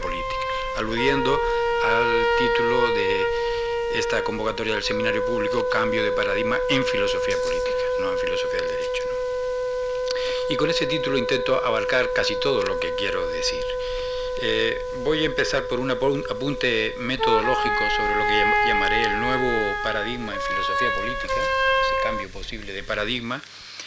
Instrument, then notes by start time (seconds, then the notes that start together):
oboe
0.00 C5
0.95 A#4
4.81 B4
17.19 A4
17.42 G#4
20.31 C#5
21.28 C5